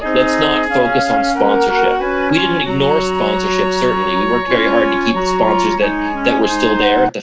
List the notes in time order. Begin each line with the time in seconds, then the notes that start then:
0.00 C4 D#4 G#4 D#5
0.67 C#4 F5
1.34 A#3 A#4 F#5
1.66 F#4
1.99 C#4 B4 G#5
2.33 F4 C#5
2.63 F#3 F#4 A#5
4.46 C#4 F4 G#5
5.13 F#3 F#4 A#5
5.44 F4
5.79 G#3 D#4 G#5
6.12 C#4
6.42 D#4 C5
6.79 F#5